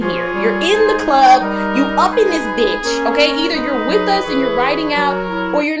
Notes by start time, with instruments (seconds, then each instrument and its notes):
0.00 bassoon F3, clarinet F4, oboe G#4, flute C#5
0.33 bassoon G3
0.68 bassoon G#3, clarinet D#4, flute C5
1.07 flute C#5
1.40 bassoon G3, oboe A#4, flute D#5
2.09 bassoon G#3, oboe G#4, flute B4
2.82 bassoon A#3, clarinet C#4, flute C#5
3.17 oboe A#4
3.50 bassoon G#3, clarinet D#4, oboe B4, flute D#5
3.87 bassoon F#3
4.22 bassoon E3, clarinet G#4, flute C#5
4.92 bassoon F#3, clarinet F#4, oboe A#4
5.27 clarinet E4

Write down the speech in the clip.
here. You're in the club. You up in this bitch. Okay. Either you're with us and you're riding out or you're